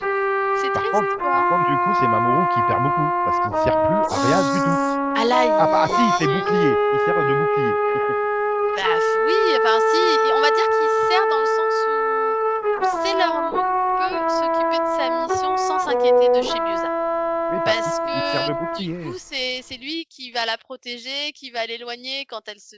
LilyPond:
\new Staff \with { instrumentName = "trombone" } { \time 4/4 \tempo 4 = 102 g'2 f'2~ | f'2 dis'4 cis'4~ | cis'4 dis'4 f'8 g'8 gis'4~ | gis'2. a'4~ |
a'1~ | a'4. gis'16 fis'16 e'4 fis'4 | e'2 fis'4 b4 | e'1 | }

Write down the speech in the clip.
C'est triste, contre, quoi. par contre, du coup, c'est Mamoru qui perd beaucoup parce qu'il ne sert plus à rien du tout. Ah là, il... Ah, bah, ah, si, il fait bouclier. Il sert de bouclier. Bah oui, enfin si, et on va dire qu'il sert dans le sens où, où Sailor Moon peut s'occuper de sa mission sans s'inquiéter de Shibuya. Oui, parce, Parce qu'il il sert de que bouclier. du coup, c'est c'est lui qui va la protéger, qui va l'éloigner quand elle se